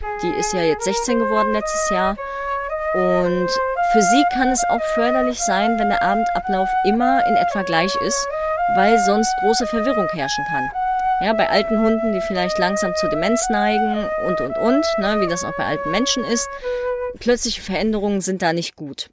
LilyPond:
\new Staff \with { instrumentName = "flute" } { \time 4/4 \tempo 4 = 112 gis'4. ais'8 c''4 dis''4 | cis''4 dis''4 c''4 f''4 | fis''8 f''8 dis''4 f''2 | fis''4 f''4 cis''4. dis''8 |
f''4 fis''4 dis''4 gis''4 | fis''4 e''2 dis''4~ | dis''8 e''8 fis''4 dis''4 e''4 | dis''8 cis''2~ cis''8 b'4 | }